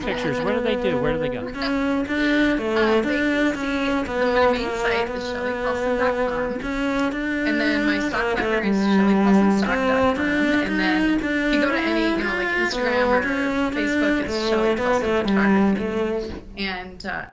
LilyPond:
\new Staff \with { instrumentName = "cello" } { \time 4/4 \tempo 4 = 118 b2. cis'4 | d'4 a4 d'4 cis'4 | b4 ais4 b2~ | b4 cis'4 d'2 |
ais8 a8 g2 c'4 | d'4 dis'4 d'4 e'4 | f'4 b4 cis'4 d'4 | a4 b8 a8 g4 a4 | }